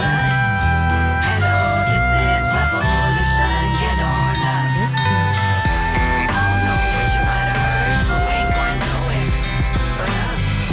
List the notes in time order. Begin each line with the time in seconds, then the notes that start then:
0.00 G5
1.40 F5
2.80 A5
3.48 A#5
4.92 A5
6.33 G5
8.07 F5